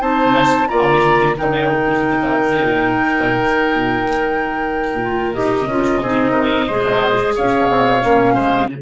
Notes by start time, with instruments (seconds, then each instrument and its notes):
0.00 bassoon C4, clarinet D#4, oboe C5, flute A5
0.68 bassoon A#3, clarinet F4, oboe D5, flute A#5
1.36 bassoon D#3, clarinet D#4, oboe A#4, flute G5
5.02 clarinet F4
5.34 bassoon D#4, clarinet G4, flute D#5
5.66 bassoon C#4, clarinet F4
6.01 bassoon C4, clarinet D#4, oboe G#4
6.31 oboe A#4
6.67 bassoon G#3, clarinet G#4, oboe C5
7.35 bassoon C#4, oboe C#5, flute F5
7.69 bassoon C4
8.01 bassoon A#3, clarinet C#4
8.33 bassoon G#3, oboe C5